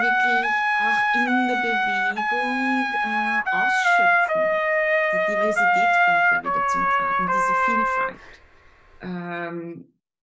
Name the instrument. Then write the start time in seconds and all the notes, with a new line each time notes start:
trumpet
0.00 F#5
0.43 G#5
1.27 F#5
2.15 G#5
3.45 F#5
3.84 F5
4.28 D#5
5.56 F5
6.44 C#5
7.27 C5